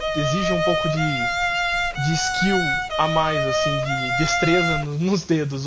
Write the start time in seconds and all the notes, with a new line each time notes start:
0.00 D#5
0.95 F5
1.94 F#5
2.89 D#5
3.85 F5